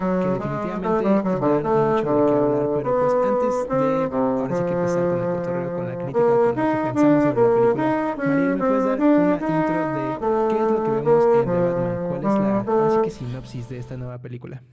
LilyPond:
\new Staff \with { instrumentName = "bassoon" } { \time 4/4 \tempo 4 = 147 fis4 gis4 a8 g8 fis8 d8 | a4 d2 b4~ | b4 c'4 c4 f4~ | f2. ais4 |
dis'4 d'4 ais4 dis'4 | cis'4 c'4 d'4 dis'4~ | dis'4 a2 ais4 | f2 g4 a4 | }